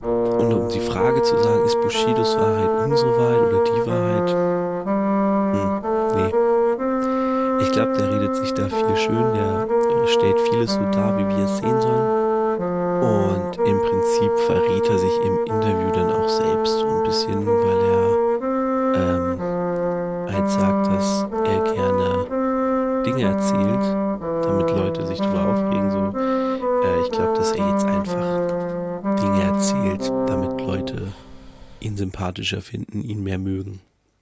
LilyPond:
\new Staff \with { instrumentName = "bassoon" } { \time 4/4 \tempo 4 = 62 ais,4 ais4 a4 ais4 | f4 g4 a8 ais8 c'4~ | c'4 a4 ais4 g4 | a4 f4 ais2 |
a2 ais4 c'4 | f4 g4 a8 b8 c'4 | g4 e4 g4 c'8 b8 | a8 g8 f4 g4 c4 | }